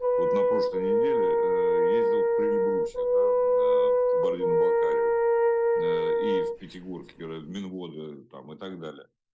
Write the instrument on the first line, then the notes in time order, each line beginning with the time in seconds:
horn
0.00 B4
0.72 A#4
2.94 B4
4.39 A#4